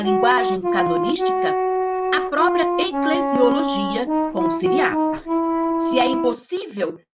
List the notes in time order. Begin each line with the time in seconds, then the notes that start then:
0.00 F#4
0.58 F4
1.15 F#4
2.33 F4
2.87 C#4
4.03 D#4
4.32 E4
4.60 F#4
4.89 D#4
5.23 E4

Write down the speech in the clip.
linguagem canonística a própria eclesiologia conciliar. Se é impossível